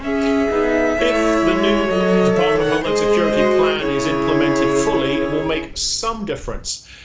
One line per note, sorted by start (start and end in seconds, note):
0.00 0.47 C#4
0.00 0.50 C#4
0.00 0.97 G#4
0.00 1.89 E5
0.50 0.97 B3
0.50 0.97 D#4
0.97 1.42 A3
0.97 1.88 E4
0.97 2.80 C#5
1.42 1.88 G#3
1.88 2.37 F#3
1.88 2.82 A4
1.88 2.35 D#5
2.35 2.84 D#3
2.35 2.58 E5
2.60 2.84 F#5
2.80 3.79 G#3
2.80 3.30 G#4
2.80 3.74 C5
2.80 3.78 D#5
3.33 3.80 F#4
3.78 5.66 C#3
3.78 5.69 E4
3.78 5.65 G#4
3.78 5.66 C#5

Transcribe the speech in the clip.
If the new Department of Homeland Security plan is implemented fully, it will make some difference,